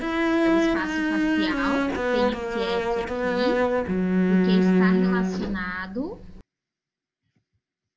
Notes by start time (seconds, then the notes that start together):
0.00 E4
0.77 D#4
1.51 C#4
1.95 B3
2.32 A#3
3.07 B3
3.87 F#3